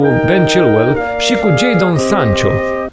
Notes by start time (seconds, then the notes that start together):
0.00 D#4 A#4 D#5 G5
0.95 A#3 D5 F5
1.45 G#4
1.93 C4 G4 C5 D#5